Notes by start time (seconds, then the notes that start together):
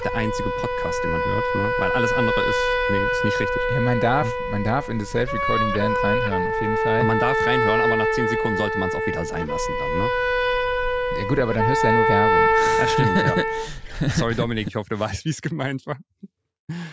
0.00 B4
5.26 C#5
5.78 B4
6.30 A4
9.47 B4
11.57 A4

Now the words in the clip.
der einzige Podcast, den man hört, ne? Weil alles andere ist, nee, ist nicht richtig. Ja, man darf, man darf in die Self-Recording Band reinhören, auf jeden Fall. Man darf reinhören, aber nach zehn Sekunden sollte man es auch wieder sein lassen dann, ne? Ja gut, aber dann hörst du ja nur Werbung. Das stimmt, ja. Sorry, Dominik, ich hoffe, du weißt, wie es gemeint war.